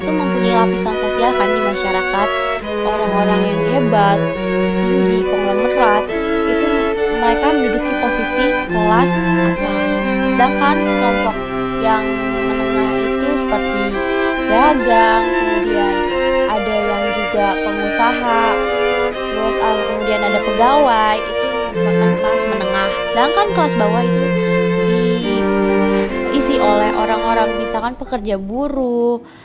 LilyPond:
<<
  \new Staff \with { instrumentName = "violin" } { \time 4/4 \tempo 4 = 69 cis''4 dis''8 e''8 fis''8 e''8 dis''4 | cis''2 d''4 e''4 | fis''4 g''4 a''4 g''4~ | g''8 f''8 e''2~ e''8 f''8 |
g''4 a''4 ais''4 f''4 | g''4 f''4 dis''4 f''8 dis''8 | d''4 c''4 d''4 c''4~ | c''4 ais'4 c''4 d''4 | }
  \new Staff \with { instrumentName = "violin" } { \time 4/4 ais'4 b'4 cis''4 b'4~ | b'4 ais'4 b'4 a'4~ | a'4 b'4 c''2 | b'4 g'2. |
c''2 ais'8 c''8 d''4 | dis''4 d''4 c''2~ | c''8 ais'8 a'8 c''4 ais'4. | a'4 g'4 f'2 | }
  \new Staff \with { instrumentName = "viola" } { \time 4/4 fis'2. gis'4~ | gis'4 fis'2 e'4 | d'2 f'8 e'8 d'8 c'8 | d'4 c'2. |
g'8 e'8 f'2 ais'4~ | ais'4 gis'4 g'4 f'4~ | f'1~ | f'4 d'4 c'4 ais4 | }
  \new Staff \with { instrumentName = "cello" } { \time 4/4 fis4 b4. ais8 gis8 fis8 | e4 fis4 b4 cis'4 | d'4 b4 f4 g4~ | g4 c2 c'4 |
e'8 c'8 f'8 e'8 d'8 c'8 ais4 | dis'8 d'8 c'8 b8 c'8 ais8 a4 | ais4 f8 a8 ais4 f4~ | f4 g4 a4 ais4 | }
>>